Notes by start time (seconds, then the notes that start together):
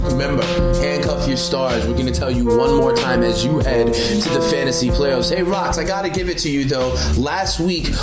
0.00 F3
2.44 A#3
3.03 F3
3.65 A#2
4.24 E3
4.84 F3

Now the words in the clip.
Remember, handcuff your stars. We're going to tell you one more time as you head to the fantasy playoffs. Hey, Rocks, I got to give it to you, though. Last week